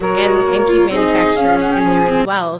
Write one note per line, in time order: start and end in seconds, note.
0.00 0.21 F#3
0.00 0.67 F#4
0.00 0.91 A#4
0.00 0.92 C#5
0.21 0.44 G#3
0.45 0.89 A#3
0.67 0.89 F4
0.89 1.34 C4
0.89 1.37 D#4
0.89 2.25 G#4
0.89 1.35 D#5
1.35 1.80 C#4
1.35 2.05 C#4
1.35 1.58 F5
1.60 1.71 F#5
1.71 1.79 G5
1.79 2.25 F3
1.79 2.24 G#5
2.07 2.25 C4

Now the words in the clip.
and, and keep manufacturers in there as well.